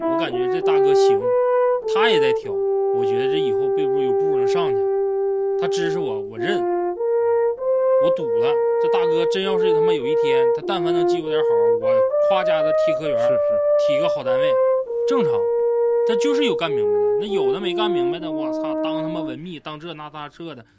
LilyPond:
\new Staff \with { instrumentName = "horn" } { \time 4/4 \tempo 4 = 99 e'8 fis'8 g'4 b'4 a'4 | g'1~ | g'2~ g'8 f'4 ais'8~ | ais'8 c''4 ais'2 a'8~ |
a'8 ais'4 f'4 ais'4 c''8 | d''8 dis''4 d''2 c''8~ | c''8 ais'2. gis'8~ | gis'8 g'8 f'4 dis'2 | }